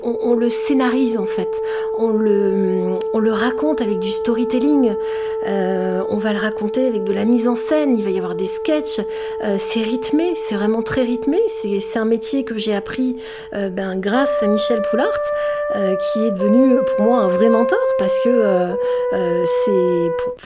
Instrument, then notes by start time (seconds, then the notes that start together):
horn
0.00 A4
14.12 D5
16.38 C5
18.68 B4